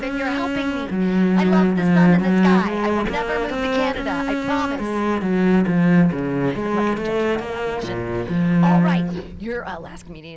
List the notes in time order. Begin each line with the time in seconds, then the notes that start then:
0.00 C#4
0.90 F#3
1.76 F3
2.19 F#3
2.62 G#3
3.09 A#3
3.49 C4
3.96 C#4
4.78 G#3
5.21 F#3
5.67 F3
6.12 C#3
6.54 G#3
6.97 A3
7.39 A#3
7.82 A#2
8.28 F3